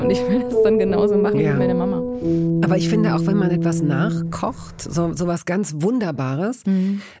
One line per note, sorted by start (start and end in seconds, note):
0.00 0.52 B3
0.52 0.87 A3
0.88 1.55 G#3
1.55 2.21 B3
2.21 4.28 E3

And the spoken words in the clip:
Und ich will das dann genauso machen ja. wie meine Mama. Aber ich finde, auch wenn man etwas nachkocht, so, so was ganz Wunderbares, mhm.